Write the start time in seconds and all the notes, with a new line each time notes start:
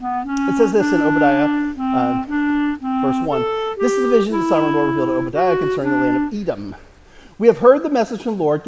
0.00 B3
0.24 C#4
0.76 D4
1.74 C4
2.27 D4
2.79 C4
3.28 A4
3.76 G4
4.29 E4
5.32 F#4
5.80 D4